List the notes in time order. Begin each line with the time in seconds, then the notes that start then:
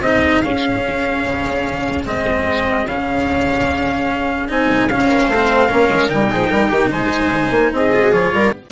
0.00 C4 D#4 G#4 D#5
0.41 C#4 F5
1.24 C#3
2.05 G#3 C4 D#5
2.85 C#3 C#4 F5
4.48 C4 D#4 G#5
4.88 C#4 F5
5.07 A#4
5.26 A3 C5
5.34 C4
5.67 A#3 C#4 A#4
5.88 G#3
6.08 G3 D#4 G5
6.29 F3 G#4
6.49 G3 A#4
6.68 D#3 G4
6.90 G#3 C5 G#5
7.50 A#3
7.72 C4 G#4 D#5
7.93 F4
8.02 F#4
8.11 F3 F4 C#5
8.33 G3 A#4